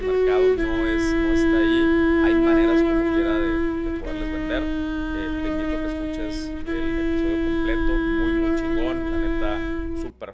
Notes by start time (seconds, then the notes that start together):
0.00 F#4
0.57 E4
4.05 D#4
6.65 E4